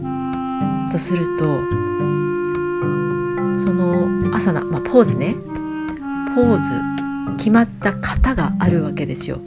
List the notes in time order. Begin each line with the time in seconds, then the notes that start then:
0.00 C4
1.04 F4
5.44 D#4
5.96 C#4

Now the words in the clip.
とするとそのアサナ、まあ、ポーズね。ポーズ。決まった型があるわけですよ。